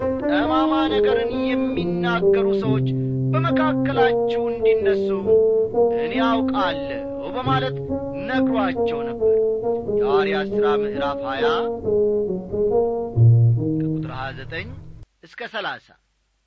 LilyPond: \new Staff \with { instrumentName = "tuba" } { \time 4/4 \tempo 4 = 137 c'8 d'8 dis'4 gis8 ais8 c'4 | f4 g4 c2 | c'4 ais4. a8 g4 | a4 ais4 c'4 cis'4~ |
cis'4 cis4 cis'4 c'4 | ais4 a4 ais8 gis8 g4 | gis4 cis'4 ais4 gis4 | fis8 gis8 ais4 ais,4 dis4 | }